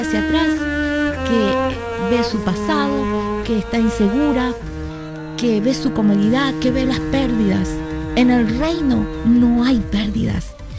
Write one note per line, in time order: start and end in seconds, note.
0.00 0.57 D#4
0.57 1.14 D4
1.15 1.72 C4
1.72 2.30 A#3
2.30 3.45 G#3
3.45 4.60 A#3
4.62 10.38 D#3